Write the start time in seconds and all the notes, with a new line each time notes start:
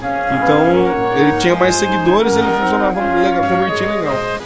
0.00 C#4 G#4 F5
0.39 B3
0.71 A#3 C#5 F#5
1.10 D#4
1.47 G#3 F4 C5 G#5
1.82 D#4
2.19 A#3 C#4 A#4 F#5
2.57 C4 D#4
2.93 C#4 F4 G#4 F5
3.30 C#5
3.47 F#4
3.66 G#3 G#4 D#5
4.04 C5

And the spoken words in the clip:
Então ele tinha mais seguidores, ele funcionava legal, convertia legal.